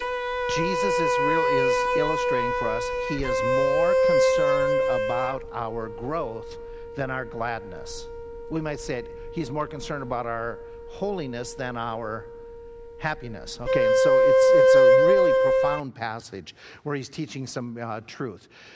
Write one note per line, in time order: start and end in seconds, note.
0.00 3.18 B4
3.22 5.34 C5
5.34 13.65 A#4
13.65 15.79 C5